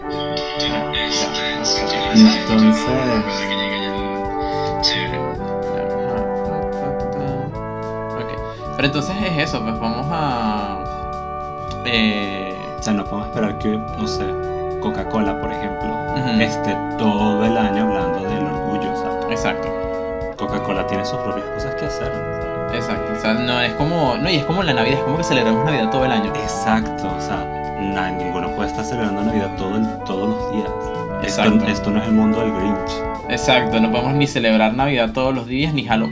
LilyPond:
<<
  \new Staff \with { instrumentName = "flute" } { \time 4/4 \tempo 4 = 56 a'2 d''4 b'4 | a'4 g'2 cis''4 | d''1~ | d''2 fis''2 |
g''4 fis''4 e''4 dis''4 | e''2. c''4 | g''8 fis''16 g''16 fis''2.~ | fis''4 e''2 fis''4 | }
  \new Staff \with { instrumentName = "flute" } { \time 4/4 fis'4. g'8 a'4. g'8~ | g'8 fis'8 d'2 a'4~ | a'1~ | a'4 fis'4 a'2 |
b'4 cis''2 b'4~ | b'2. a'4 | cis''4 a'2. | b'2 a'2 | }
  \new Staff \with { instrumentName = "trombone" } { \time 4/4 d'1~ | d'8. c'16 b2 e'4 | fis'1~ | fis'2 d'2~ |
d'4 cis'2 fis'4 | gis'2. e'4~ | e'4 d'2.~ | d'2 cis'4 a4 | }
  \new Staff \with { instrumentName = "bassoon" } { \time 4/4 d4. e8 fis8 d8 g4 | d4 g2 a4 | d1~ | d2. d'4 |
b4 ais2 b4 | e2. a4~ | a4 d'4 d4 d'8 cis'8 | b8 a8 g4 a4 d4 | }
>>